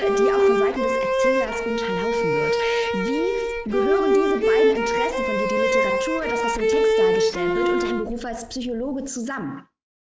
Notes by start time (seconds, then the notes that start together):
0.00 G4
0.75 C5
1.46 A#4
3.70 G4
4.41 A4
4.75 A#4
5.11 C5
6.22 A#4
6.60 A4
7.34 F4